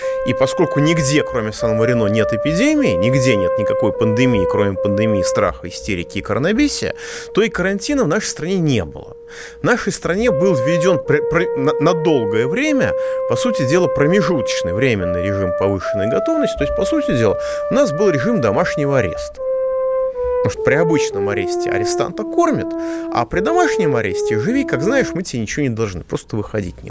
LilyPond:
\new Staff \with { instrumentName = "horn" } { \time 4/4 \tempo 4 = 76 c''2 d''4. c''8~ | c''4 b'4 c''4 ais'4~ | ais'1~ | ais'4 c''4 ais'2 |
c''2. d''4 | e''4 d''2.~ | d''8 c''4 b'8 a'8. g'16 f'4 | e'4. a'4 gis'8 e'4 | }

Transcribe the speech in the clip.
И поскольку нигде, кроме Сан-Марино, нет эпидемии, нигде нет никакой пандемии, кроме пандемии страха, истерики и коронабесия, то и карантина в нашей стране не было. В нашей стране был введен на долгое время, по сути дела, промежуточный временный режим повышенной готовности. То есть, по сути дела, у нас был режим домашнего ареста. Потому что при обычном аресте арестанта кормят, а при домашнем аресте живи, как знаешь, мы тебе ничего не должны, просто выходить не